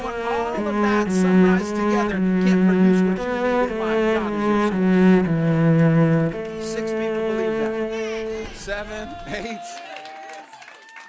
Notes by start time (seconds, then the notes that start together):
0.00 A#3
0.56 G#3
1.06 F#3
1.58 G#3
2.11 F#3
3.16 B3
3.68 A3
4.21 G#3
4.71 F#3
5.26 E3
6.32 A3